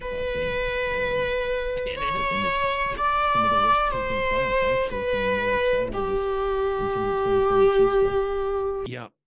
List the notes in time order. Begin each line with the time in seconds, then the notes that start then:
0.01 B4
1.96 C#5
2.97 D5
3.91 C5
4.90 B4
5.93 G4